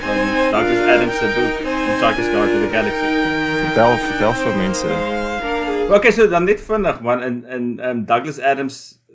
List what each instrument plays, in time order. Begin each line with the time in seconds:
0.00 cello C4, viola D#4, violin C5 G#5
0.53 cello D4, viola F4, violin A#4 F5
1.06 cello D#4, viola D#4, violin G5
1.62 cello C4, violin C5 G#5
2.15 cello D4, viola F4, violin A#4
2.69 viola D#4, cello D#4, violin G5
3.24 cello D#3
3.78 cello D#4
4.06 cello D4
4.29 cello C4, violin C5
4.60 cello A#3
4.85 cello G#3, violin F5
5.40 cello A#3, viola D4, violin A#4
5.66 violin G#4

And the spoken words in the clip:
Van Douglas Adams se boek Hitchhiker's Guide to the Galaxy. Vertel, vertel vir mense. Okay, so dan net vinnig man in in um, Douglas Adams